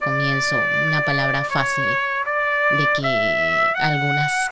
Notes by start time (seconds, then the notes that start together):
0.00 D5
1.49 C#5
2.25 D5
3.02 E5
3.75 F#5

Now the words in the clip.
comienzo, una palabra fácil de que algunas